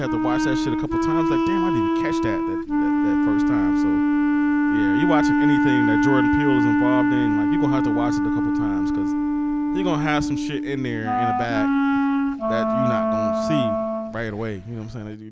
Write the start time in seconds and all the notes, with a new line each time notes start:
0.00 D#4
0.87 E4
2.66 D4
11.03 B3
11.48 C#4
12.38 A3